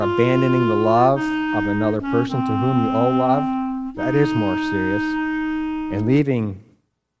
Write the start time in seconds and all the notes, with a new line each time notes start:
0.00 F4
1.13 D#4
2.00 C#4
2.27 C4
3.94 D#4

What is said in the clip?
abandoning the love of another person to whom you owe love, that is more serious. And leaving